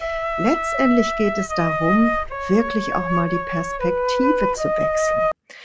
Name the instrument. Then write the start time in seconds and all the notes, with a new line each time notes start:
flute
0.00 E5
1.48 D#5
2.30 C#5
3.79 B4
4.56 D#5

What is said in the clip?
Letztendlich geht es darum, wirklich auch mal die Perspektive zu wechseln.